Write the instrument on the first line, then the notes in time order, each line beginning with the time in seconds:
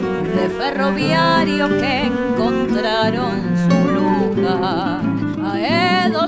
cello
0.00 A#3
0.26 A3
0.50 A#3
0.75 G3
0.98 C4
1.46 D4
1.98 B3
2.44 C4
2.69 B3
2.91 A3
3.18 G3
3.42 F3
3.90 G3
4.35 C3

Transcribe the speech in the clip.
de ferroviarios que encontraron su lugar. Aedo